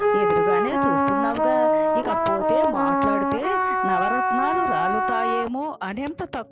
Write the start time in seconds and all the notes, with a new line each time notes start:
0.00 G#4
0.70 C#4
1.35 D#4
2.07 E4
2.40 D#4
2.73 C#4
3.42 F#4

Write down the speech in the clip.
ఎదురుగానే చూస్తున్నావుగా. ఇకపోతే మాట్లాడితే నవరత్నాలు రాలుతాయేమో అనేంత